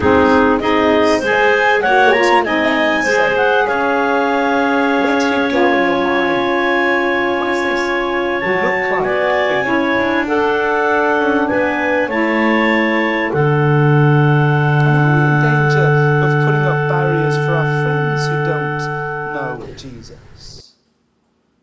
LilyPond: <<
  \new Staff \with { instrumentName = "clarinet" } { \time 4/4 \tempo 4 = 98 gis'4 dis''4 gis''4 fis''8 ais''8 | gis''4. fis''8 f''2~ | f''4 gis''2.~ | gis''4.~ gis''16 a''4 gis''4~ gis''16~ |
gis''8. fis''2 gis''4 a''16~ | a''4.~ a''16 fis''2~ fis''16~ | fis''1~ | fis''1 | }
  \new Staff \with { instrumentName = "clarinet" } { \time 4/4 dis'4 gis'4 c''4 cis''4 | dis''4 c''4 cis''2~ | cis''1~ | cis''2~ cis''8. d''4 cis''16~ |
cis''8. a'2 b'4 cis''16~ | cis''4.~ cis''16 a'2~ a'16~ | a'1~ | a'1 | }
  \new Staff \with { instrumentName = "saxophone" } { \time 4/4 c'4 dis'4 gis'4 fis'8 f'8 | dis'4 gis'2.~ | gis'4 f'2.~ | f'4.~ f'16 fis'2 e'16~ |
e'8. d'2. e'16~ | e'4.~ e'16 d'2~ d'16~ | d'1~ | d'1 | }
  \new Staff \with { instrumentName = "double bass" } { \time 4/4 gis4 c'4 gis4 ais4 | c'4 gis4 cis'2~ | cis'1~ | cis'4.~ cis'16 fis4 b4 cis'16~ |
cis'16 d'2 cis'8 b4 a16~ | a4.~ a16 d2~ d16~ | d1~ | d1 | }
>>